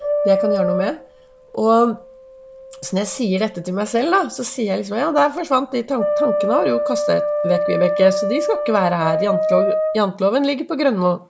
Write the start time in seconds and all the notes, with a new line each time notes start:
0.00 D5
0.97 C5
5.97 D5
8.99 D#5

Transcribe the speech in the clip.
Det jeg kan gjøre noe med. Og så når jeg sier dette til meg selv, da, så sier jeg liksom ja, der forsvant de tank tankene, har jo kastet vekk, Vibeke, så de skal ikke være her. Jantelov, janteloven ligger på Grønmo.